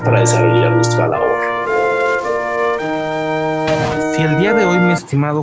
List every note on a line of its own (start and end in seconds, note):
0.00 1.12 A#2
0.00 1.12 D4
0.00 1.11 F4
0.00 1.11 A#4
1.11 1.65 A#3
1.11 2.79 F4
1.11 1.67 A#4
1.11 1.66 D5
1.65 2.21 A3
1.65 2.22 F5
1.71 2.25 C5
2.23 2.79 A#3
2.23 4.98 A#4
2.23 2.78 D5
2.78 3.90 D#3
2.78 4.46 D#4
2.78 3.89 G5
3.90 4.46 D#4
3.90 4.45 F#5
4.45 4.98 A#3
4.45 4.98 D4
4.45 4.98 F5